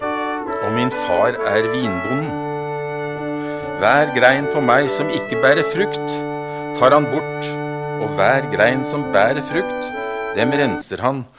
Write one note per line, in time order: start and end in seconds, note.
0.00 0.44 D4
0.00 0.46 F#4
0.00 1.11 A4
0.00 0.43 D5
0.46 0.90 C#4
0.46 0.91 E4
0.46 0.90 A4
0.90 1.34 B3
0.90 1.33 D4
0.90 1.35 B4
1.11 1.33 G#4
1.33 2.23 A3
1.33 1.78 E4
1.33 3.94 A4
1.33 1.60 C#5
1.60 1.82 D5
1.79 2.24 C#4
1.79 2.22 E5
2.22 3.13 D3
2.22 5.29 D4
2.22 3.91 F#5
3.16 3.61 D4
3.61 3.94 C#4
3.94 4.39 B3
3.94 4.39 B4
3.94 4.42 G5
4.40 4.82 A3
4.40 4.84 F#4
4.40 4.86 F#5
4.82 5.27 G3
4.82 5.29 B4
4.82 5.73 E5
5.29 5.72 A3
5.29 5.74 C#4
5.29 9.48 A4
5.72 8.54 D3
5.72 9.92 D4
5.72 9.45 F#5
8.57 9.02 D4
9.03 9.48 C4
9.48 9.93 B3
9.48 9.91 B4
9.48 10.37 G5
9.91 10.38 C#4
9.91 10.35 E4
9.91 10.81 A4
10.35 10.81 D4
10.35 10.81 F#5